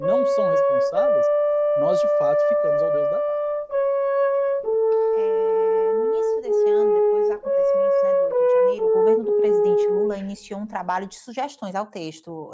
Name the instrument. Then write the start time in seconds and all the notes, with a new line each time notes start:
horn
0.00 C#5
0.94 D5
3.70 C#5
4.64 A4
6.44 G#4
7.43 C#5
8.30 B4
8.78 A4
9.22 G#4